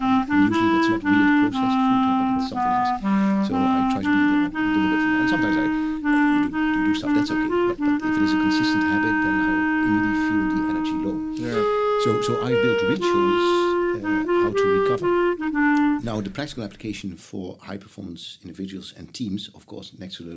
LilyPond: \new Staff \with { instrumentName = "clarinet" } { \time 4/4 \tempo 4 = 120 c'8 d'8 e'4 d'4 c'4~ | c'4 b4 g4 c'4 | d'4 dis'2. | d'4 dis'4 d'8 dis'8 f'8 d'8 |
dis'1~ | dis'2. gis'4~ | gis'4 ais'4 f'2 | dis'8 f'8 g'4 f'8. dis'16 d'4 | }